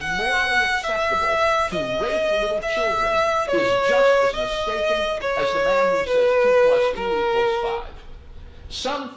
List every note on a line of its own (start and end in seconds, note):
0.00 0.83 F#5
0.83 1.70 E5
1.72 2.58 D#5
2.62 3.47 E5
3.47 4.33 C#5
4.33 5.20 D#5
5.21 6.06 C#5
6.06 6.93 B4
6.96 7.83 A#4